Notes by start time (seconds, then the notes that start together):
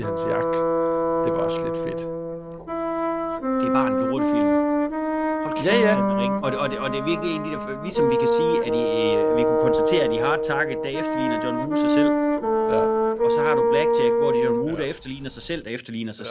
0.00 E3
2.66 E4
3.41 C4
4.15 D4
4.89 D#4
5.68 G3
6.41 G#3
7.94 A#3
8.65 D#3
10.93 D#4
11.68 D4
12.41 A3
13.17 A#3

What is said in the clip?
hans jakke. Det var også lidt fedt. Det er bare en lortefilm. Hold kæft, Ja, ja. den er ring. Og det, og, det, og det er virkelig en af de der, ligesom vi kan sige, at, I, øh, at vi kunne konstatere, at i Hard Target, der efterligner John Woo sig selv. Ja, Og så har du Blackjack, hvor John Woo, Ja. der efterligner sig selv, der efterligner sig Ja.